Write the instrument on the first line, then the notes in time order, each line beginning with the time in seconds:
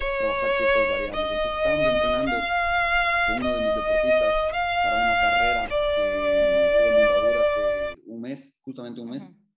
violin
0.00 C#5
1.13 D#5
2.26 F5
3.41 D#5
4.52 F5
5.70 D5